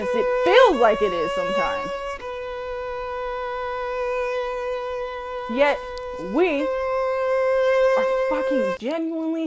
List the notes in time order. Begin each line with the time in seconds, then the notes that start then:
0.00 B4
0.73 C#5
2.20 B4
6.58 C5